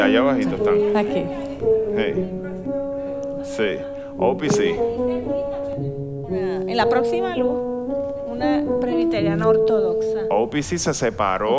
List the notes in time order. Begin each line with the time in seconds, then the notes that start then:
0.00 C4
0.58 G#3
1.08 C#4
1.62 A3
1.85 G#3
2.14 F#3
2.65 C#4
4.18 F#3
4.45 G#3
4.76 A#3
4.96 B3
5.25 C#4
5.77 C#3
6.28 F#3
6.81 A#3
7.36 B3
7.87 C#4
8.40 D4
8.66 B3
8.89 E4
9.18 E3
9.42 A3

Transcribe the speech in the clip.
allá abajito están. aquí. Sí. Sí, OPC. En la próxima luz, una presbiteriana ortodoxa. OPC se separó